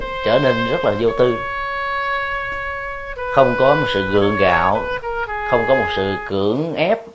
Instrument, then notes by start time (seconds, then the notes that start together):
oboe
0.00 C5
1.07 C#5
3.16 B4
4.20 C#5
4.73 B4
5.02 A#4
5.27 G#4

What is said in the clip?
trở nên rất là vô tư. Không có một sự gượng gạo không có một sự cưỡng ép